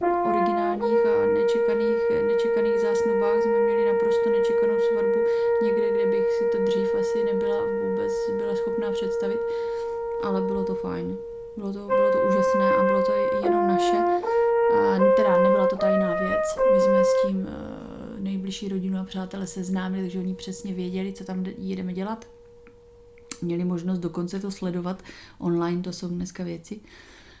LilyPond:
\new Staff \with { instrumentName = "horn" } { \time 4/4 \tempo 4 = 77 f'4 ais'2.~ | ais'1~ | ais'1~ | ais'2.~ ais'16 c''8.~ |
c''4~ c''16 f'4 ais'4 c''8.~ | c''16 dis''4 c''4 ais'4.~ ais'16~ | ais'1~ | ais'1 | }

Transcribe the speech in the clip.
originálních a nečekaných, nečekaných zásnubách jsme měli naprosto nečekanou svatbu někde, kde bych si to dřív asi nebyla vůbec byla schopná představit, ale bylo to fajn. Bylo to, bylo to úžasné a bylo to jenom naše. Teda nebyla to tajná věc, my jsme s tím eh, nejbližší rodinu a přátelé seznámili, takže oni přesně věděli, co tam jedeme dělat. Měli možnost dokonce to sledovat online, to jsou dneska věci.